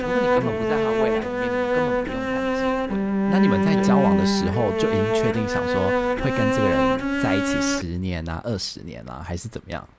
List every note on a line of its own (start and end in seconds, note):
0.00 0.41 B3
0.41 1.22 A3
1.22 2.04 B3
2.07 2.88 C4
2.88 4.52 G3
4.52 5.35 A3
5.35 6.17 B3
6.19 6.99 C4
6.99 7.81 C#4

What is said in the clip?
如果你根本不在他的未来里面，嗯、你们根本不用谈结婚。那你们在交往的时候就已经确定想说会跟这个人在一起十年啊、二十年啊，还是怎么样？